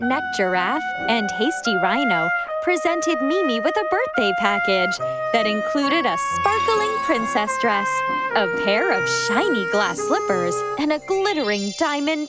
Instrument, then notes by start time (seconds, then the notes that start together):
trumpet
0.00 F#5
1.63 F5
2.47 D#5
4.13 F5
4.98 D#5
5.81 C#5
7.46 C5
8.30 A#4
9.97 G#4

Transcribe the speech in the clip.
necked giraffe, and Hasty Rhino presented Mimi with a birthday package that included a sparkling princess dress, a pair of shiny glass slippers, and a glittering diamond